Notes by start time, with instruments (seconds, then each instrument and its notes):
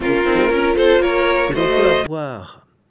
0.00 cello A#3, viola C#4, violin F4 A#4
0.25 cello C4, viola D#4
0.48 cello C#4, viola F4, violin A#4
0.75 cello C4, violin A4 C5
0.99 cello A#3, violin A#4 C#5
1.51 cello A3, viola F#4, violin C5 D#5